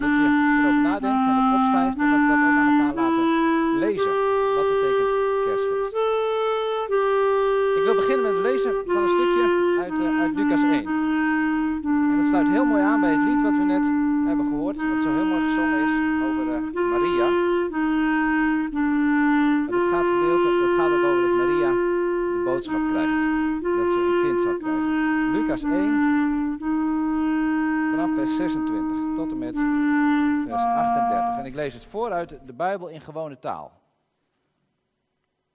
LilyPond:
\new Staff \with { instrumentName = "clarinet" } { \time 4/4 \tempo 4 = 61 d'4 c'4 d'4 e'4 | g'2 a'4 g'4~ | g'4 f'4 dis'8 d'8 dis'4 | d'2. dis'4~ |
dis'4 f'4 dis'4 d'4 | f'2. dis'4 | f'4 dis'4 d'4 dis'4~ | dis'2 d'4 ais4 | }